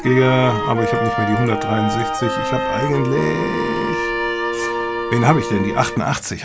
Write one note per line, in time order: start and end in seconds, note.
0.00 0.72 D#4
0.00 0.38 G4
0.00 0.76 D#5
0.00 0.74 A#5
0.38 0.73 G#4
0.73 1.46 A#3
0.73 2.17 A#4
0.73 1.48 D5
0.73 1.46 F5
1.48 2.21 D#4
1.48 2.92 D#5
1.48 2.19 G5
2.18 2.93 C4
2.18 2.89 C5
2.18 2.91 A5
2.89 5.97 A#3
2.89 5.96 F4
2.89 5.97 D5
2.89 5.97 A#5